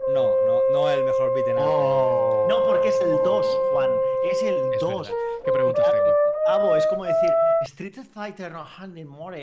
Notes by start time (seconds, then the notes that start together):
0.00 C5
5.08 A#4
5.44 C5
5.74 D5
6.34 D#5
7.04 E5